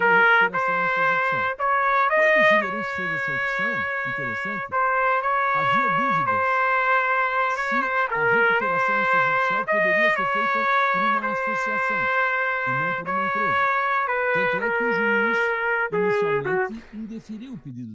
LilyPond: \new Staff \with { instrumentName = "trumpet" } { \time 4/4 \tempo 4 = 115 ais'4 c''2 cis''4 | dis''4 cis''2.~ | cis''4 c''4 cis''2 | c''2~ c''8 cis''8 c''8 ais'8~ |
ais'8 c''2 dis''4 cis''8~ | cis''4. c''2~ c''8~ | c''4 cis''2 b'4 | ais'2~ ais'8 gis'4 fis'8 | }